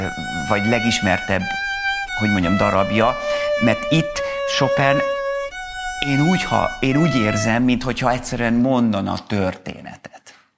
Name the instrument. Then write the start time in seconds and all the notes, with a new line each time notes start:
violin
0.00 F#5
1.39 G5
2.07 F#5
2.42 E5
2.77 D5
4.14 C#5
5.50 F#5
6.90 E5